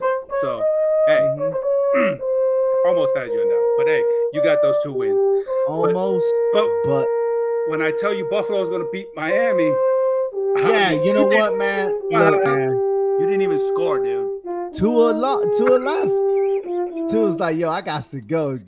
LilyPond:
\new Staff \with { instrumentName = "horn" } { \time 4/4 \tempo 4 = 110 c''8 cis''8 dis''4. cis''16 c''16 cis''4 | c''2 ais'2 | d''4 g'4 c''8 a'8 ais'4~ | ais'1~ |
ais'4 c''2 g'4 | c''4 ais'8 gis'8 g'2~ | g'2~ g'8 f'8 dis'4 | gis'4 g'4. f'8 e'4 | }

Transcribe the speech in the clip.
So Hey, mm-hmm. almost had you on that one. But hey, you got those two wins. Almost. But, but, but when I tell you Buffalo is going to beat Miami, yeah, you, you know you what, man? Look, man. You didn't even score, dude. Two a lot, two a left. Two was like, yo, I got to go.